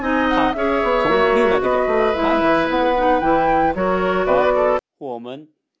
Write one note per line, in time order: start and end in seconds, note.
0.00 0.53 C4
0.00 0.53 D#4
0.00 0.55 D#5
0.00 0.27 G#5
0.28 0.52 F#5
0.52 0.81 C#4
0.52 1.07 G#4
0.52 1.62 C#5
0.52 1.58 E5
0.83 1.07 B3
1.07 1.61 A#3
1.07 2.14 F#4
1.61 1.86 B3
1.61 3.74 B4
1.61 2.14 D#5
1.86 2.13 A3
2.14 2.41 G#3
2.14 2.93 E4
2.14 2.67 E5
2.41 2.67 E3
2.69 3.21 B3
2.69 3.20 F#5
2.96 3.20 D#4
3.20 3.74 E3
3.20 3.73 E4
3.20 3.73 G5
3.74 4.26 F#3
3.74 4.79 F#4
3.74 4.26 A#4
3.74 4.25 C#5
4.25 4.79 B3
4.25 4.52 B4
4.25 4.78 D5
4.55 4.79 A4